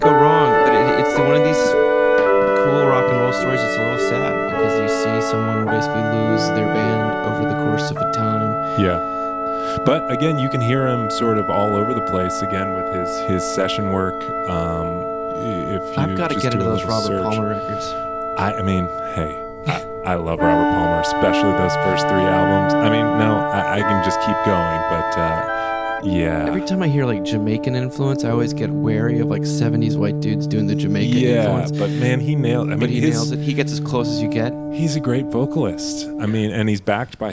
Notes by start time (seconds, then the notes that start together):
0.00 D4 A4 F#5
0.55 C#4
1.13 B3 B4
1.71 A3
2.24 G3 E5
3.39 F#3 A4
3.95 G3
4.50 A3 C#4
5.64 D3 D4 F#5
6.23 E3
6.80 F#3
7.35 D3
7.91 A3 C#4 E5
20.37 D4 F#5
21.52 D3
22.63 D4
23.77 C#4 E4 A5
25.46 G5
26.01 D4 F#5
28.29 D3
33.96 D4